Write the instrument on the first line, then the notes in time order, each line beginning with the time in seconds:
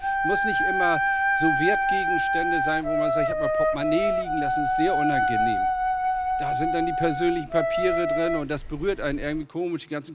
flute
0.00 G5
2.83 E5
3.28 D#5
3.76 E5
4.23 F#5
7.48 E5